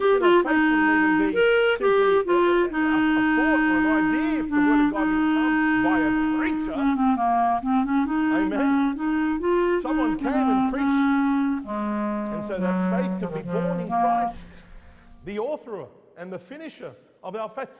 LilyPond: \new Staff \with { instrumentName = "clarinet" } { \time 4/4 \tempo 4 = 134 g'8 f'8 dis'2 ais'4 | g'4 f'4 dis'2~ | dis'2 d'4 dis'4~ | dis'2. cis'8 c'8 |
ais4 c'8 cis'8 dis'4 cis'4 | dis'4 f'4 dis'8. cis'16 c'4 | cis'2 gis2 | fis4. f16 dis16 f4 ais4 | }